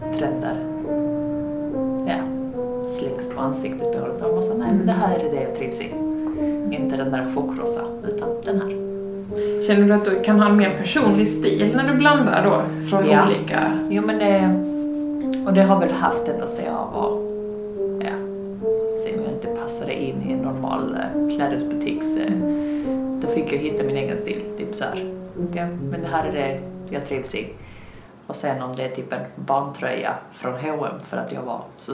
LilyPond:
\new Staff \with { instrumentName = "tuba" } { \time 4/4 \tempo 4 = 71 dis'4 d'4 c'4 b4 | c'8 ais8 a8 f8 ais4 dis'8 d'8 | c'4 ais8 gis16 ais16 g4 gis4 | ais4 dis2. |
dis'4 d'4 c'4 ais4 | gis4 g4 a4 ais4 | c'4 d'4 dis'8 d'8 c'8 ais8 | gis4. fis8 f8 cis8 fis4 | }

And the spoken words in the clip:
trender ja, slängs på ansiktet på en. Man säger, nej men det Mm. här är det jag trivs i. Inte den där chockrosa, utan den här. Känner du att du kan ha en mer personlig stil när du blandar då från Ja. olika? Jo men det, och det har väl haft ända sedan jag var, ja, sen jag inte passade in i en normal eh, klädesbutiks, eh, Mm. då fick jag hitta min egen stil. Typ så här, okej, men det här är det jag trivs i. Och sen om det är typ en barntröja från H&M för att jag var så